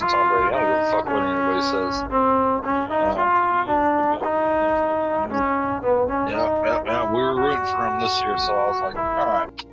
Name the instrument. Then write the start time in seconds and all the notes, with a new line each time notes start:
trombone
0.00 F4
0.53 D#4
1.06 C#4
2.10 C4
2.64 C#4
2.89 D#4
3.16 F4
3.66 D4
4.24 D#4
5.29 C#4
5.82 B3
6.07 C#4
6.32 D#4
6.85 E4
7.36 F#4
8.95 E4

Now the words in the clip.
to Tom Brady. I don't give a fuck what anybody says. yeah, Uh, he is the goat, man. There's no denying it. Yeah, yeah, yeah. We were rooting for him this year, so I was like, all right,